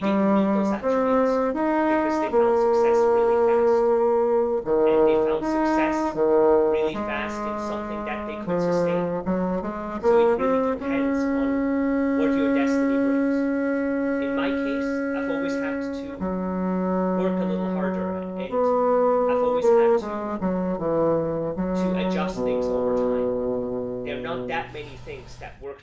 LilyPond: \new Staff \with { instrumentName = "bassoon" } { \time 4/4 \tempo 4 = 78 g4 c'4 dis'4 ais4~ | ais2 dis4 dis'4 | dis4 gis2 f4 | fis8 gis8 ais8 c'8 cis'2~ |
cis'1~ | cis'4 fis2. | b4. ais8 gis8 fis8 e4 | fis4 b,2. | }